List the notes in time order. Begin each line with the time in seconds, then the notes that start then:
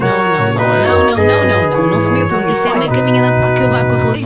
0.00 F#3 F#4 A#4 C#5
0.57 B3 D#4 F#4 B4
0.84 A#3 C#5
1.14 G#3 G#4 B4 D#5
1.41 F#3
1.74 E3 C#5
2.29 F#3 F#4 A#4
2.75 E4
2.87 B2 D#4 F#4 B4